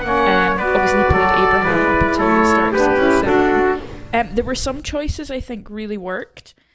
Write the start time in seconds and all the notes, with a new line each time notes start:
0.00 A#3 C#4 F#5
0.06 C#5
0.56 B3 F#4 B4 D5
1.11 F#3 A4
1.63 G#3 E4 B4
2.17 A3 A4 C#5
2.71 B3 D4 G4 B4
2.96 C#4 E4
3.25 D4 F#4 A4